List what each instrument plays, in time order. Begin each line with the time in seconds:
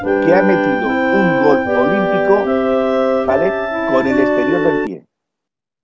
0.00 tuba G3, clarinet D4 G5, horn B4
0.83 tuba C4, clarinet E4, horn C5
1.65 tuba B3, clarinet G4, horn D5
2.44 tuba C4, horn C5, clarinet E5
3.25 tuba C#4, horn E5, clarinet A5
3.70 clarinet E4
4.07 tuba D4, clarinet F#4, horn D5
4.47 horn A4